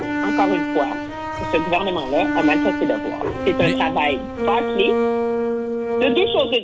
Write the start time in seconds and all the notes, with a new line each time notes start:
0.00 D4
1.09 D#4
2.13 D4
3.30 C4
4.36 A#3